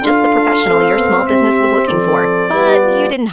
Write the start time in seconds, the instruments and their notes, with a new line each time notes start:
0.00 tuba D4, trombone F4, horn A4, trumpet F5
0.66 tuba A3, trombone C4
0.96 tuba B3
1.26 tuba C4, horn G4, trumpet E5
1.87 tuba F3, horn A4, trumpet D5
2.52 tuba G3, trombone B3, horn G4
2.82 horn F4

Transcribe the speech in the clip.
just the professional your small business was looking for. But you didn't